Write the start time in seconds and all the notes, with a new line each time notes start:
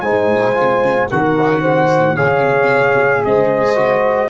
0.00 G#3 D#4 C5 G#5
0.54 F4
1.10 D#3 F#4 A#4 F#5
1.61 C5
2.15 C#3 G#4 C#5 F5
3.24 G#3 C5 D#5
3.75 F#4